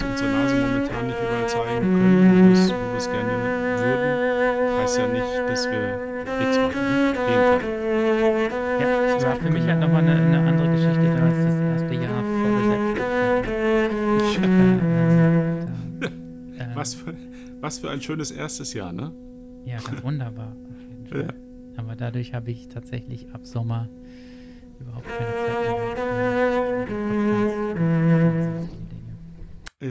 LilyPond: \new Staff \with { instrumentName = "cello" } { \time 4/4 \tempo 4 = 67 cis'4 ais4 fis4 b4~ | b2. c'8 cis'8 | b8 a4 b4 e4.~ | e4. gis4 b8 a8 gis8 |
fis8 e4 b2~ b8~ | b1~ | b1 | ais4 b4 gis4 e4 | }